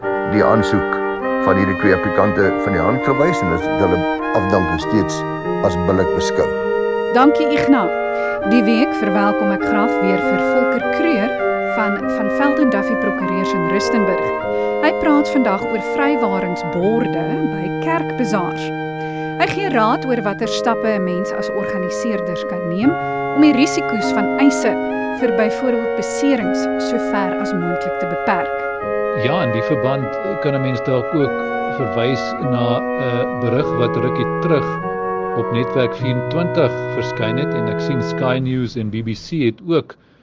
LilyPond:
<<
  \new Staff \with { instrumentName = "trumpet" } { \time 4/4 \tempo 4 = 50 ais'4 dis''4 f''4 g''8 gis''8 | ais''2 f''4 g''4 | f''4 g''8 f''8 dis''8 d''8 c''4 | f''2 g''2~ |
g''4 dis''2 f''4~ | f''8 fis''16 gis''16 fis''2 f''4 | dis''4 e''4 fis''8 e''8 dis''4 | cis''2 b'2 | }
  \new Staff \with { instrumentName = "horn" } { \time 4/4 g'4. c''8 ais'2 | dis''2 d''4. c''8 | b'8 c''8 d''4 c''4 g'4 | c''4 ais'2.~ |
ais'4 c''2 gis'4~ | gis'4 cis''4 dis''4 cis''4 | c''4 cis''2 b'4~ | b'4 ais'4 fis'4 gis'4 | }
  \new Staff \with { instrumentName = "trombone" } { \time 4/4 d'4 c'8 gis'8 g'8 f'8 dis'8 f'8 | g'8 gis'8 ais'4. gis'8 g'4 | gis'4 g'4. f'8 dis'4~ | dis'4 d'4 dis'2~ |
dis'2. cis'4 | dis'4 ais'4 gis'2~ | gis'2 fis'2 | gis'4 fis'8 e'8 dis'4 e'4 | }
  \new Staff \with { instrumentName = "tuba" } { \time 4/4 g4 c'4 d'4 dis'4 | dis8 f8 g8 gis8 ais4 dis'4 | d'8 c'8 b8 g8 c'4. ais8 | gis4 ais4 dis2~ |
dis4 gis2 cis4 | c'4 ais4 c'4 cis'4 | gis4 cis'4 ais4 b4 | e4 fis4 b,4 e4 | }
>>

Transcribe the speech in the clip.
die aansoek van hierdie twee applikante van die hand gewys en hulle afdanking steeds as billik beskou. Dankie Ignas. Die week verwelkom ek graag weer vir Volker Kreur van van Velden Duffy Prokureurs in Rustenburg. Hy praat vandag oor vrywaringsborde by kerkbazaars. Hy gee raad oor watter stappe 'n mens as organiseerders kan neem om die risiko's van eise vir byvoorbeeld beserings so ver as moontlik te beperk. Ja, in die verband kan 'n mens dalk ook verwys na 'n berig wat rukkie terug op netwerk 24 verskyn het en ek sien Sky News en BBC het ook